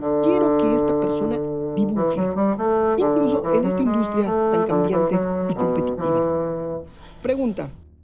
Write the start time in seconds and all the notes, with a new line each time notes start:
0.00 D3
1.95 E3
2.15 F#3
2.35 G3
2.57 A3
2.98 D3
3.43 E3
3.62 F#3
3.84 G#3
4.25 A3
4.68 D3
4.91 E3
5.10 F#3
5.54 B2
5.97 E3